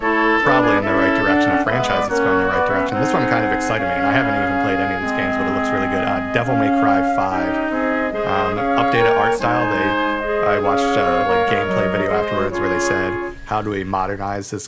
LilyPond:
<<
  \new Staff \with { instrumentName = "flute" } { \time 4/4 \tempo 4 = 144 cis''4 d''4 e''4 fis''4 | e''8 d''8 cis''4 d''8 e''8 fis''4~ | fis''4 f''2. | dis''2.~ dis''8 f''8~ |
f''4. dis''2~ dis''8~ | dis''8 f''4 g''4 gis''4.~ | gis''8 dis''4 f''2~ f''8 | dis''2 cis''2 | }
  \new Staff \with { instrumentName = "oboe" } { \time 4/4 a'4. gis'8 a'2 | b'4 fis'2 gis'4~ | gis'1~ | gis'1~ |
gis'4. g'4 gis'4 c''8~ | c''8 cis''2 c''4.~ | c''4. cis''2~ cis''8~ | cis''4 c''4 gis'2 | }
  \new Staff \with { instrumentName = "clarinet" } { \time 4/4 e'4 d'4 e'4 d'8 cis'8 | b4 cis'4 b8 cis'8 dis'4~ | dis'4 cis'2. | c'2.~ c'8 cis'8~ |
cis'4. dis'2 gis'8~ | gis'4. ais'4 dis'4.~ | dis'8 gis'2~ gis'8 ais'4~ | ais'4 gis'8 fis'8 f'2 | }
  \new Staff \with { instrumentName = "bassoon" } { \time 4/4 a4 b4 cis'4 d'4 | gis4 ais4 b4 c'4~ | c'4 cis'4 cis2 | gis2.~ gis8 cis'8~ |
cis'2~ cis'8 c'4 gis8~ | gis8 cis'4 ais4 gis4.~ | gis4. cis'4 c'8 ais8 gis8 | fis4 gis4 cis2 | }
>>